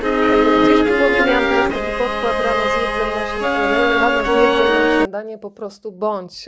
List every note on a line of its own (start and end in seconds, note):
0.00 0.85 C4
0.00 0.86 D#4
0.00 1.27 G#4
0.00 0.84 D#5
0.84 1.71 C#4
0.84 1.27 F4
0.84 1.69 F5
1.27 1.69 G4
1.27 1.69 A#4
1.69 3.39 G#3
1.69 4.25 G#4
1.69 3.39 C5
1.69 3.38 D#5
3.39 4.24 C#4
3.39 5.05 C#5
3.39 4.23 F5
4.23 5.05 A#3
4.23 4.66 C#4
4.23 5.05 F#5
4.66 5.05 D#4